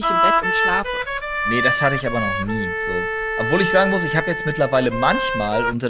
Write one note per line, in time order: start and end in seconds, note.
0.01 0.42 E4
0.42 0.83 A4
0.84 1.04 B4
1.05 1.20 C#5
1.20 2.02 D5
2.04 2.45 C#5
2.47 4.90 A4
4.90 5.51 C5
5.51 5.72 A#4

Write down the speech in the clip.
ich im Bett und schlafe. Nee, das hatte ich aber noch nie so. Obwohl ich sagen muss, ich habe jetzt mittlerweile manchmal unter